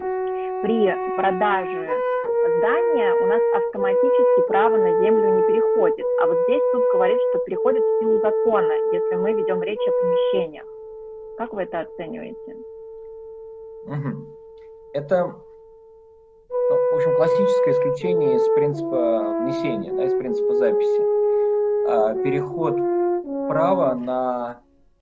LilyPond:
\new Staff \with { instrumentName = "horn" } { \time 4/4 \tempo 4 = 80 fis'2~ fis'8 b'8 ais'4~ | ais'4 b'4 a'2 | b'2 a'2~ | a'4 b'4 a'2~ |
a'1~ | a'2 b'2 | a'4 e'4. fis'8 gis'4~ | gis'4. fis'8 f'4 cis'4 | }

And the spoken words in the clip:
при продаже здания у нас автоматически право на землю не переходит. А вот здесь суд говорит, что переходит в силу закона, если мы ведем речь о помещениях. Как вы это оцениваете? Угу. Это, ну, в общем, классическое исключение из принципа внесения, да, из принципа записи. А, переход права на